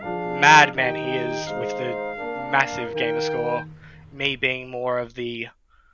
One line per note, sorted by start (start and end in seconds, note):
0.00 0.72 F3
0.00 0.75 D4
0.00 0.73 G#4
0.00 0.72 F5
0.72 1.45 D#3
0.72 2.16 D#4
0.72 1.45 G4
0.72 1.46 G5
1.46 2.20 G#3
1.46 2.17 C5
1.46 2.91 F5
2.16 2.91 A#3
2.16 2.89 D4
2.16 3.62 A#4
2.90 3.64 D#3
2.90 3.63 A#3
2.90 3.67 G5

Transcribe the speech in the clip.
madman he is with the massive gamer score. Me being more of the